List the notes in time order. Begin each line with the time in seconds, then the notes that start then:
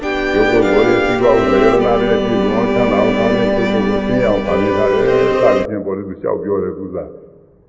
0.00 B3 D4 G4 G5
0.61 F5
1.19 C4 E5
1.77 G3 B3 D5
4.45 G4 B4
5.06 C4 C5 D#5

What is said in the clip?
ချို့ပုဂ္ဂိုလ်တွေစီးပွားဥစ္စာယရနာတွေနဲ့ပြည့်စုံအောင်ချမ်းသာအောင်ဖန်ဆင်းချို့ပုဂ္ဂိုလ်ဆင်းရဲအောင်ဖန်ဆင်းထားတယ်အစသည်ချင်းပေါ်လို့သူလျှောက်ပြောတယ်သူစား